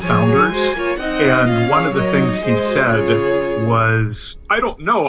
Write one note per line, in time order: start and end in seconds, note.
0.00 0.26 F3
0.00 0.51 G#4
0.00 0.49 C#5
0.00 0.95 G#5
0.26 0.48 F#3
0.48 0.72 G#3
0.48 0.74 F#4
0.48 0.75 C5
0.72 0.96 A#3
0.72 0.98 F4
0.72 0.99 C#5
0.96 1.45 C4
0.96 1.45 D#4
0.96 1.68 D#5
0.96 1.44 F#5
1.45 1.89 C#4
1.45 1.68 F4
1.45 1.93 F5
1.68 1.94 G#4
1.68 2.39 C#5
1.89 2.37 F#3
1.89 2.15 A#4
1.89 2.89 D#5
2.15 2.39 D#4
2.41 2.87 G#3
2.41 2.65 G#4
2.41 2.90 C5
2.66 2.84 F#4
2.84 3.82 C#3
2.84 3.79 F4
2.84 3.85 C#5
2.90 3.85 G#4